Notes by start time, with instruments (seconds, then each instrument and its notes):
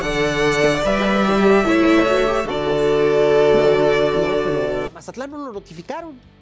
0.00 cello D3, viola A4, violin D5 F#5
0.84 cello G3, viola B4, violin E5
1.24 viola G4
1.64 cello A3, viola E4, violin C#5
2.06 viola F#4
2.26 viola G4
2.44 cello D3, viola F#4, violin A4 D5